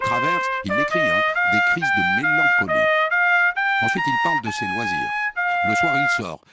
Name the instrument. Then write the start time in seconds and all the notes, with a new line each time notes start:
trumpet
0.00 C5
0.68 D5
0.90 D#5
1.34 F5
1.80 G5
2.22 F5
2.67 D#5
3.10 F5
3.55 G5
3.97 A#5
4.44 G#5
5.35 F5